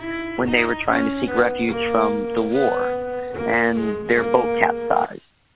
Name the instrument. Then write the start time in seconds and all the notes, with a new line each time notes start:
double bass
0.00 E4
0.47 D#4
0.87 C#4
1.27 B3
1.70 A#3
2.52 B3
3.37 A#3
3.76 G#3
4.20 A#3